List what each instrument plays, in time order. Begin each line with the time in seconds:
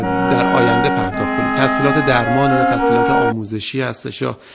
0.00 bassoon F#3, clarinet C#4, oboe A#4, flute F#5
1.10 bassoon G#3, clarinet C4, oboe G#4, flute D#5
2.19 bassoon C#4, clarinet C#4, flute F5
2.48 bassoon C4
2.75 bassoon A#3, oboe A#4, flute F#5